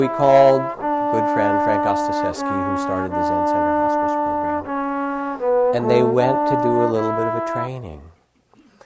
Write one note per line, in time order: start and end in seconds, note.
0.00 0.77 E4
0.80 2.34 D4
2.35 3.10 C#4
3.10 4.64 D4
4.65 5.38 C#4
5.38 5.77 B3
5.81 6.17 A3
6.17 6.94 D4
6.94 7.67 E4